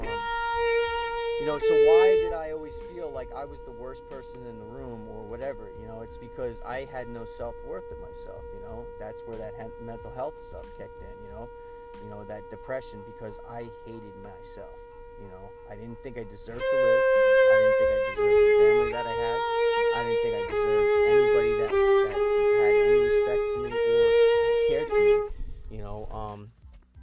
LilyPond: \new Staff \with { instrumentName = "violin" } { \time 4/4 \tempo 4 = 76 ais'2 a'4 ais'4~ | ais'1~ | ais'1~ | ais'1~ |
ais'1~ | ais'4 c''2 gis'4 | ais'2 gis'4. g'8 | gis'2 ais'4. gis'8 | }